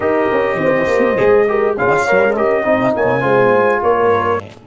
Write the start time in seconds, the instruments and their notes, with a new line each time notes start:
0.00 tuba D#4, trombone G4, horn A#4, trumpet D#5
0.32 tuba C#4
0.57 tuba C4, horn C5
0.87 tuba A#3
1.16 tuba G#3, trombone G#4
1.47 trombone G4, horn A#4
1.75 tuba C#4, trombone F4, horn G#4, trumpet F5
2.04 trombone A#4, horn C#5
2.35 trombone G4, horn A#4, trumpet D#5
2.63 tuba C4, trombone D#4, horn D#5
2.95 tuba A#3, horn C#5, trumpet G#5
3.21 tuba G#3, trombone F4, horn C5
3.82 tuba A#3, horn A#4, trumpet C#5